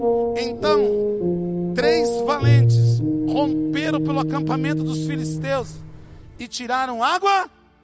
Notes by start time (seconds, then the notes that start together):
0.00 A#3
0.61 G#3
1.19 F3
1.80 A#3
2.41 A#2
2.98 D#3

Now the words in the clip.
Então, três valentes romperam pelo acampamento dos filisteus e tiraram água